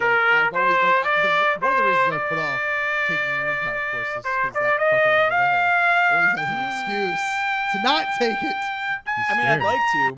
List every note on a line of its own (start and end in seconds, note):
0.00 0.53 A#4
0.54 1.04 C5
1.04 1.57 D5
1.61 2.11 C5
2.11 4.23 D5
4.24 4.50 C5
4.54 4.78 D5
4.78 5.30 D#5
5.30 6.36 F5
6.36 9.01 G5
9.05 9.58 G#5
9.59 10.10 A#5